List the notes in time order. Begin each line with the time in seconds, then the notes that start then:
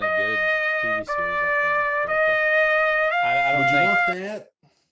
0.00 D#5
1.07 D5
2.07 D#5
3.10 F5